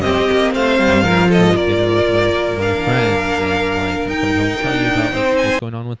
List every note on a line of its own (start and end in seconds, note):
0.00 0.27 C4
0.00 1.05 C4
0.00 0.53 G4
0.00 0.51 D#5
0.32 0.54 A#3
0.54 0.78 A3
0.54 1.02 C5
0.54 1.30 F5
0.78 1.02 G3
1.02 1.53 F3
1.02 2.58 F4
1.02 1.28 A#4
1.28 1.53 A4
1.28 1.56 D#5
1.54 4.07 A#3
1.54 5.10 A#4
1.54 2.58 D5
2.60 4.10 D4
2.60 4.08 F5
4.07 4.58 D#4
4.07 5.59 D#4
4.07 5.35 G5
4.62 5.12 D4
5.12 5.59 C4
5.12 5.59 C5
5.36 5.59 G#5